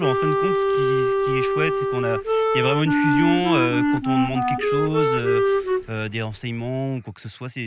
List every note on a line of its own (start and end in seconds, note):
0.00 2.23 G4
2.24 2.83 A4
2.83 3.41 D4
3.41 3.69 E4
3.69 3.99 D4
4.00 4.30 C4
4.31 4.59 B3
4.59 4.88 G#4
4.91 5.21 A4
5.22 5.63 G4
5.63 5.78 F#4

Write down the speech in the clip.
En fin de compte, ce qui, ce qui est chouette, c'est qu'on a, il y a vraiment une fusion. euh, quand on demande quelque chose, euh, des renseignements ou quoi que ce soit, c'est,